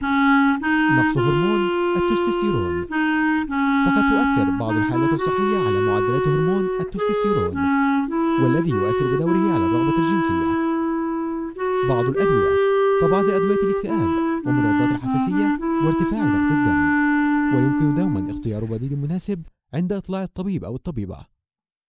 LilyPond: \new Staff \with { instrumentName = "clarinet" } { \time 4/4 \tempo 4 = 104 cis'4 dis'4 f'2~ | f'4 dis'4 cis'2 | dis'8 e'8 fis'2. | gis'4 cis'4 e'4 fis'4 |
e'1 | fis'4 g'2. | e'4 d'4 c'8 d'8 e'4 | d'1 | }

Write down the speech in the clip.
نقص هرمون التستوستيرون. فقد تؤثر بعض الحالات الصحية على معدلات هرمون التستوستيرون والذي يؤثر بدوره على الرغبة الجنسية. بعض الأدوية كبعض أدوية الاكتئاب ومضادات الحساسية وارتفاع ضغط الدم ويمكن دوما اختيار بديل مناسب عند إطلاع الطبيب أو الطبيبة.